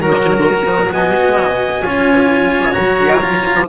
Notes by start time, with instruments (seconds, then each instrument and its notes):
0.00 double bass F#3, cello F#4, clarinet A#4, trumpet A#5
0.92 double bass B3, clarinet D#5, trumpet G#5
1.82 double bass C#4, cello F4, clarinet C#5
2.71 cello F#4, trumpet A#5
2.78 double bass F#3
3.21 cello F4